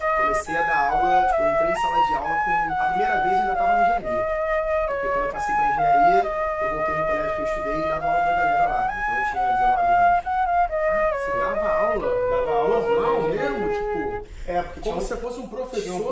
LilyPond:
\new Staff \with { instrumentName = "flute" } { \time 4/4 \tempo 4 = 135 dis''4 gis''4 fis''4 e''4 | ais''4 gis''4 fis''2 | f''4 dis''2 cis''4 | gis''4 f''4 dis''2~ |
dis''2 f''4. fis''8 | gis''4 fis''4 f''4 fis''8 f''8 | dis''4 cis''4 dis''4 b'4 | ais'2 gis'2 | }